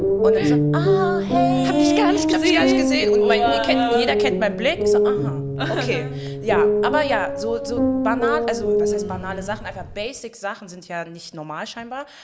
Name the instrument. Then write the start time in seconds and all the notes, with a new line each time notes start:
tuba
0.00 G3
0.18 A3
0.40 D3
0.83 G3
1.30 C4
1.71 D4
2.14 D#4
2.59 C4
3.00 G#3
3.46 C#4
3.66 C4
3.88 A#3
4.07 G#3
4.29 F#3
4.78 G#3
5.17 C#3
6.49 G#3
6.89 C#4
7.76 C4
8.19 A#3
8.61 G#3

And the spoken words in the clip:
Und dann so, ah, hey. Hab dich gar nicht Ich hab dich gar nicht gesehen. gesehen. Und mein, ihr kennt, jeder kennt meinen Blick. Ich so, aha, okay. ja, aber ja, so, so banal, also was heißt banale Sachen? Einfach Basic-Sachen sind ja nicht normal scheinbar.